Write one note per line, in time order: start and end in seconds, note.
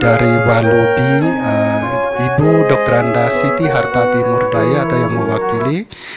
0.00 0.62 C#4
0.00 0.61 G#4
0.00 1.21 C#5
0.00 0.60 F5
0.62 1.20 A#3
0.62 1.22 A#4
0.62 1.21 G5
1.20 1.80 C4
1.20 1.81 D#4
1.20 1.81 D#5
1.20 2.41 G#5
1.81 2.41 C#4
1.81 2.12 F4
1.81 2.42 C#5
2.13 2.40 F#4
2.40 3.01 G#3
2.40 3.60 G#4
2.40 3.02 C5
2.40 3.00 D#5
3.00 3.31 C#4
3.00 3.90 C#5
3.00 3.60 E5
3.33 3.62 B3
3.62 3.92 A#3
3.62 4.51 F#4
3.62 4.22 F#5
3.90 4.52 B3
3.90 4.80 B4
4.23 5.72 C#5
4.52 5.12 E3
4.52 4.80 G#4
4.80 5.10 E4
4.80 4.95 A#4
4.95 5.09 G#4
5.10 5.72 F#3
5.10 5.40 C#4
5.10 5.70 A#4
5.40 5.55 F#4
5.58 5.72 E4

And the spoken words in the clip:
dari Walubi uh, Ibu Dr. Anda Siti Hartati Murdaya atau yang mewakili